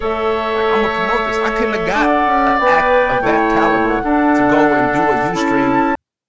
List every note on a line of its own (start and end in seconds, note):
0.00 1.94 A3
0.00 2.58 A4
0.00 1.92 C#5
0.00 1.95 E5
1.92 2.26 D4
1.92 3.21 D5
1.92 2.58 F#5
2.26 2.58 C#4
2.58 3.21 B3
2.58 3.23 B4
2.58 3.87 G5
3.21 4.02 A3
3.21 4.03 E4
3.21 4.02 C#5
3.87 5.32 F#5
4.02 5.31 D4
4.02 5.95 A4
5.31 5.95 C#4
5.31 5.95 E4
5.31 5.95 A5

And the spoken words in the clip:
Like I'm gonna promote this. I couldn't have got an act of that caliber to go and do a Ustream